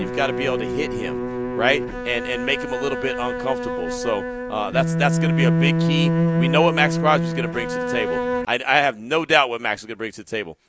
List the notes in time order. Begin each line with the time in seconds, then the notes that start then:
0.00 B2
1.91 B3
4.72 E3
7.53 B3